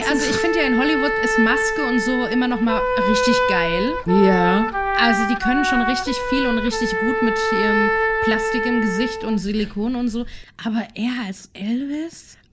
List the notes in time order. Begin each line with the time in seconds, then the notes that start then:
0.00 A4
2.67 B4
4.07 A4
4.72 G4
5.39 F#4
6.06 B4
6.70 A4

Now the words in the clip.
Wobei, also ich finde ja in Hollywood ist Maske und so immer noch mal richtig geil. ja. Also die können schon richtig viel und richtig gut mit ihrem Plastik im Gesicht und Silikon und so. Aber er als Elvis?